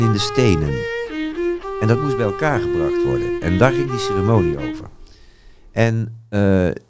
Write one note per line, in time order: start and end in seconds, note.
0.00 0.17 G4
0.17 0.63 G#4
0.67 1.09 A#4
1.09 1.32 D#4
1.35 1.58 F4
1.62 2.52 G4
2.52 3.41 F4
3.41 3.64 D#4
3.67 3.88 F4
3.88 4.34 G4
4.34 4.57 F4
4.58 4.81 D#4